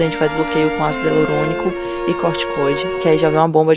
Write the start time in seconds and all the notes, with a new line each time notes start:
0.00 A#3 D4 A#4 F5
0.86 A3 C4 C5
1.30 F4
1.69 A#3 A#4 C#5
2.57 F#4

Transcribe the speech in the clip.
A gente faz bloqueio com ácido hialurônico e corticoide, que aí já vem uma bomba